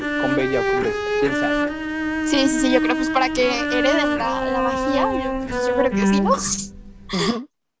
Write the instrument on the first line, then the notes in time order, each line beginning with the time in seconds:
cello
0.00 D4
0.39 G4
0.84 G#4
1.28 D4
1.68 D#4
3.41 C#4
3.56 D4
4.20 C4
5.51 B3
5.90 G3